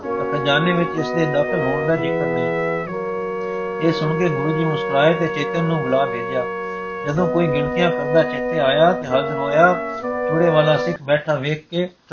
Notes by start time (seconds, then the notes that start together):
0.00 A#3 C#4 F#4 C#5
0.95 B3 D#5
1.46 A#3
1.91 E3 B3 G#4 E5
2.85 F#3 A#3 F#4 C#5
7.15 B3 D#5
9.08 A#3 C#4 E5
9.99 B3 D5